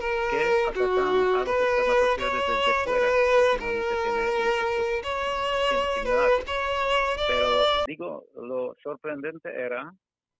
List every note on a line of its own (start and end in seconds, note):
0.00 0.71 A#4
0.75 1.46 F#4
1.46 2.18 B4
2.19 2.86 C#5
2.86 3.57 B4
3.59 5.02 A#4
5.03 6.05 C#5
6.05 6.41 B4
6.46 7.17 C#5
7.17 7.86 D5